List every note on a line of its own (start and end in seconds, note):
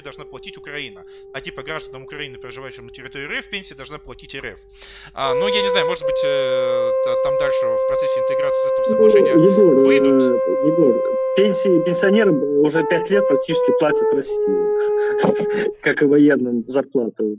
0.00 5.24 G4
5.24 5.99 B4
6.01 12.73 C5
12.73 13.10 A4
13.11 13.48 C5
13.48 13.86 B4
13.87 14.25 A4
14.25 15.75 G#4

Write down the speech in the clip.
должна платить Украина. А типа гражданам Украины, проживающим на территории РФ, пенсии должна платить РФ. А, но я не знаю, может быть, э, там дальше в процессе интеграции с этого ну, соглашения ну, Егор, выйдут. Э, Егор, пенсии пенсионерам уже пять лет практически платят России, как и военным зарплату